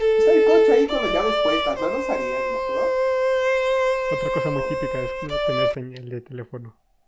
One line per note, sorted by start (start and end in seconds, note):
0.00 0.88 A4
0.88 1.75 D5
1.75 5.28 C5
5.29 5.73 D5